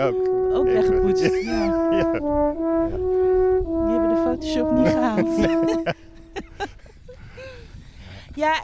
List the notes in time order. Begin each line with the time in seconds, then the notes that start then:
0.00 F#4
1.46 E4
2.18 D4
2.54 E4
2.91 F#4
3.64 E4
4.38 D#4
5.14 E4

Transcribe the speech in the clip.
ook. Ook Even- weggepoetst. Ja. Ja, ja. Die hebben de Photoshop niet gehaald. ja,